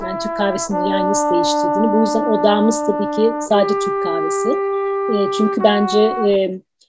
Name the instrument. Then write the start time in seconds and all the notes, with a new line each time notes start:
trombone
0.00 E4
0.70 D4
3.50 G4
5.59 F#4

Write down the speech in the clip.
Yani Türk kahvesinin dünyayı nasıl değiştirdiğini. Bu yüzden odamız tabii ki sadece Türk kahvesi. E, çünkü bence e,